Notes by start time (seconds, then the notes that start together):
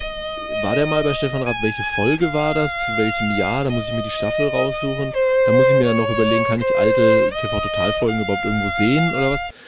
0.00 D#5
1.45 G#5
2.20 F5
3.69 D#5
5.14 C5
5.83 C#5
6.60 C5
7.31 D#5
8.07 F5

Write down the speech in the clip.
war der mal bei Stefan Raab? Welche Folge war das? Zu welchem Jahr? Da muss ich mir die Staffel raussuchen. Da muss ich mir noch überlegen, kann ich alte TV-Total-Folgen überhaupt irgendwo sehen oder was?